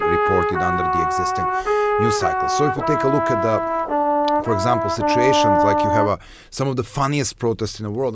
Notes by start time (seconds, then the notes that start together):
0.00 G#4
0.54 F#4
1.65 G#4
2.21 F#4
2.79 E4
3.88 D4
4.44 E4
4.98 D4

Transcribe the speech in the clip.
reported under the existing news cycle. So if you take a look at the for example, situations like you have a, some of the funniest protests in the world